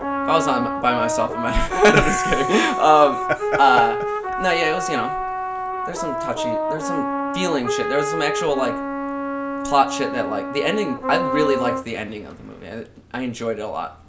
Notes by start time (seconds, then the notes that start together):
0.00 C#4
0.88 D#4
1.31 E4
1.70 F#4
3.39 G#4
4.23 F#4
5.95 E4
6.36 D#4
6.78 C#4
7.64 G#4
8.50 C#4
11.01 C4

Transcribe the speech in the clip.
If I was on by myself, I might. I'm just kidding. Um, uh, no, yeah, it was. You know, there's some touchy. There's some feeling shit. There was some actual like plot shit that like the ending. I really liked the ending of the movie. I, I enjoyed it a lot.